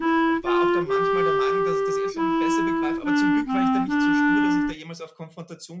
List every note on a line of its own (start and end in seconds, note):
0.00 0.41 E4
0.42 0.85 F4
0.85 2.14 G4
2.14 3.00 E4
3.02 3.45 D4
3.45 3.87 C4
3.87 4.73 D4